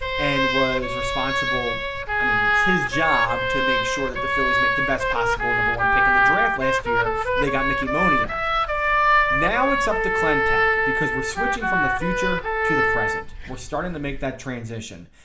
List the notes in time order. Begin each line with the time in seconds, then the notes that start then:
0.00 C5
0.81 C#5
2.07 G#4
2.91 C#5
3.28 C5
4.15 C#5
4.99 C5
5.15 A#4
5.38 G#4
5.77 G4
6.60 C5
6.84 A#4
7.04 A4
7.25 B4
7.45 C#5
7.86 D5
8.28 E5
8.67 D5
9.52 C#5
9.90 A4
11.35 G4
11.61 F#4
12.00 B4
12.43 A4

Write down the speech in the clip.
and was responsible. I mean, it's his job to make sure that the Phillies make the best possible number one pick in the draft last year. They got Mickey Moniak. Now it's up to Klentak because we're switching from the future to the present. We're starting to make that transition.